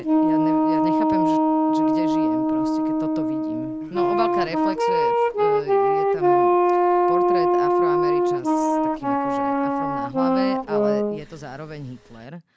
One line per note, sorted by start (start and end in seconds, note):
0.00 3.90 D#4
3.90 4.46 F4
4.49 4.75 D#4
4.75 5.31 A#4
5.33 5.62 G#4
5.64 6.16 G4
6.16 8.41 F4
8.41 8.97 D#4
8.97 10.10 C#4
10.10 10.64 C4
10.64 11.20 G#3